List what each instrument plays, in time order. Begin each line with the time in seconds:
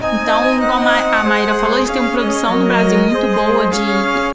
0.00 cello C4, trombone D#4, flute D#5, violin G#5
0.60 violin F#5
1.23 cello G#3, trombone G#4, flute C5
1.86 cello C#4, flute C#5, violin F5
2.19 violin D#5
2.48 cello F#3, trombone A#4
3.09 cello G#3, trombone G#4, flute C5
3.70 cello C#4, flute C#5, violin F5